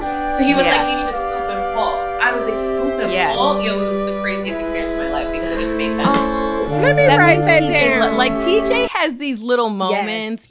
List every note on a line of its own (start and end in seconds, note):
0.00 2.22 B3
0.00 1.12 D4
0.00 2.78 D5
0.00 1.11 G5
1.11 4.46 G4
1.11 2.22 F5
2.22 3.33 C4
2.22 3.33 E5
2.78 3.32 C5
3.32 4.46 G3
3.32 5.54 B4
3.32 4.44 D5
4.46 5.55 G#3
4.46 6.68 E4
4.46 5.55 E5
5.55 6.66 A3
5.55 8.32 A4
5.55 6.66 C5
6.67 7.78 D3
6.67 7.79 D4
6.67 7.80 F5
7.78 8.87 A3
7.78 8.87 C#4
7.78 8.87 E5
8.32 8.87 G4